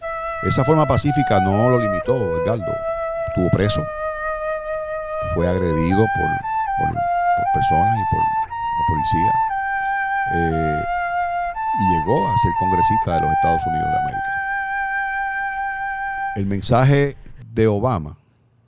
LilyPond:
\new Staff \with { instrumentName = "flute" } { \time 4/4 \tempo 4 = 117 e''2 fis''4 dis''4 | b'4 e''2 dis''4~ | dis''2~ dis''8 b'4 g''8~ | g''8 a''8 g''8 f''4 g''4 a''8~ |
a''8 ais''4 a''4 g''4.~ | g''8 f''2 a''4 ais''8~ | ais''8 a''4 g''4 fis''4 g''8~ | g''1 | }